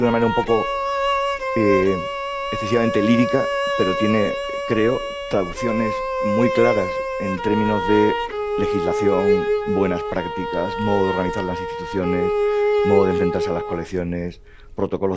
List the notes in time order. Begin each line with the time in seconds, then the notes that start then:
0.00 A#4
0.47 C#5
1.39 C5
1.85 C#5
5.55 C5
7.37 A#4
8.30 G#4
10.16 A#4
12.00 G#4